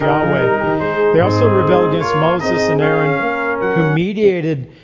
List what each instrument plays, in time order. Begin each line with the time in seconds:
0.00 tuba D#3, trombone D#4, horn G4, trumpet A#4
0.20 tuba F3, horn G#4
0.38 tuba G3, horn A#4
0.59 tuba D#3, horn G4
0.79 tuba G#3, horn G#4, trumpet C5
1.19 tuba G#2, trombone C4, horn D#4, trumpet G#4
1.61 tuba G#3
1.98 tuba A#3, trombone F4, horn A#4, trumpet C#5
2.39 tuba C4, trombone D#4, horn G#4, trumpet D#5
2.80 tuba C#4, trombone C#4, trumpet F5
3.19 tuba A#3, horn A#4
3.60 tuba F#3, trumpet F#5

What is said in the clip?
Yahweh. They also rebel against Moses and Aaron, who mediated